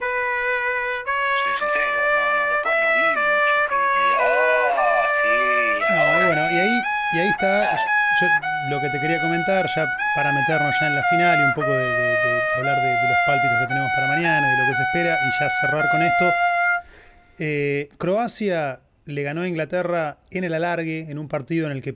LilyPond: \new Staff \with { instrumentName = "trumpet" } { \time 4/4 \tempo 4 = 114 b'2 cis''4 d''4~ | d''4 e''4 d''4 cis''4 | b'4 d''2 e''4 | fis''4 gis''4 fis''8 gis''16 a''16 gis''4 |
fis''2. gis''4 | fis''4 f''4 dis''2 | f''2 fis''4 gis''4 | fis''2 f''2 | }